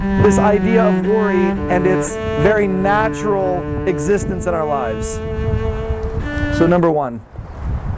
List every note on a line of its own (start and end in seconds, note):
0.00 0.51 G3
0.51 1.03 F#3
1.06 1.56 G3
1.56 2.08 D3
2.08 2.57 A3
2.57 4.12 D3
4.13 6.20 A3
6.24 6.70 D4